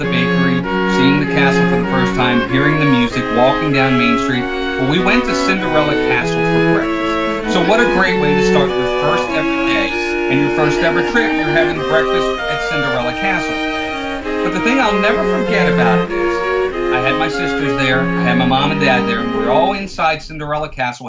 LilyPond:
<<
  \new Staff \with { instrumentName = "oboe" } { \time 4/4 \tempo 4 = 97 cis''4 ais'4 gis'4 ais'8 c''8 | cis''4 dis''4 e''4 fis''4 | dis''8 e''8 fis''4 gis''4 e''4 | fis''8 gis''8 a''4 gis''2~ |
gis''2 g''4 dis''4 | f''4 g''2 dis''4~ | dis''4 f''8 dis''8 cis''4 dis''4 | f''8 dis''8 cis''4 dis''2 | }
  \new Staff \with { instrumentName = "violin" } { \time 4/4 gis'4 fis'4 gis'4 fis'4 | f'8 ais'8 gis'2 fis'4~ | fis'4 b'8 a'8 gis'4 cis''4 | b'4 a'4 d''4 cis''4 |
ais'2. c''8 dis''8~ | dis''8 d''8 dis''2 gis'8 ais'8 | c''2 ais'4 gis'4~ | gis'2 ais'4 gis'4 | }
  \new Staff \with { instrumentName = "viola" } { \time 4/4 cis'1~ | cis'4 dis'4 cis'2 | b8 cis'8 dis'4 e'2 | dis'8 f'8 fis'2 e'4 |
f'2 dis'8 f'8 g'4 | ais'2. dis'4 | gis'4 a'4 f'8 fis'8 f'8 dis'8 | cis'2. c'4 | }
  \new Staff \with { instrumentName = "cello" } { \time 4/4 f4 fis4 f4 fis8 gis8 | ais4 c'4 cis'4 ais4 | b4 b,4 e4 a4~ | a8 gis8 fis4 b4 cis'4 |
d'2 dis'8 d'8 c'4 | ais4 dis'4. cis'8 c'8 ais8 | gis8 fis8 f4 ais4 c'4 | cis'4 f4 g4 gis4 | }
>>